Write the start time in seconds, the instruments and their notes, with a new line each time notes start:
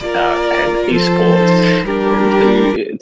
0.00 cello A#3, viola F4, violin A#4 D5
0.90 cello F3, violin A4 C5
1.38 viola D#4
1.83 cello G3, viola D4, violin G4 A#4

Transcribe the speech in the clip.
uh, and esports to